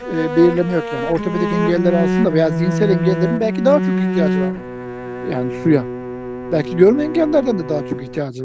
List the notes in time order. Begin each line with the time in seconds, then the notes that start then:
0.00 B3
0.59 A#3
1.16 G#3
1.72 F#3
2.27 E3
3.42 F#3
4.56 B2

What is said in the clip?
e, belirleme yok. Yani ortopedik engelleri alsın da veya zihinsel engellerin belki daha çok ihtiyacı var. Yani suya. Belki görme engellerden de daha çok ihtiyacı